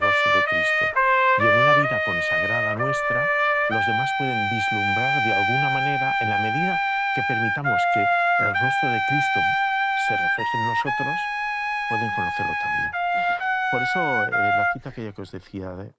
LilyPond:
\new Staff \with { instrumentName = "trumpet" } { \time 4/4 \tempo 4 = 130 d''4 dis''4 c''4 d''4 | dis''2 d''2 | g''1~ | g''1~ |
g''8 f''2 g''4.~ | g''2~ g''8 ais''4 gis''8~ | gis''1 | f''4 fis''2 f''4 | }